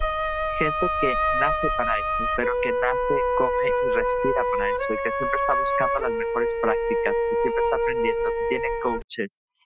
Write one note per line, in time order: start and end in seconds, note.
0.00 2.39 D#5
2.41 4.78 B4
4.78 5.98 C#5
6.00 9.00 A#4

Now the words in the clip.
gente que nace para eso, pero que nace, come y respira para eso y que siempre está buscando las mejores prácticas, que siempre está aprendiendo, que tiene coaches,